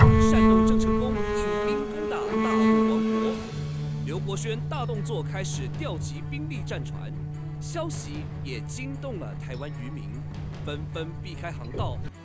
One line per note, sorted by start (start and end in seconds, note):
0.00 1.14 A3
1.14 2.30 G#3
2.31 3.46 A3
3.46 12.08 D3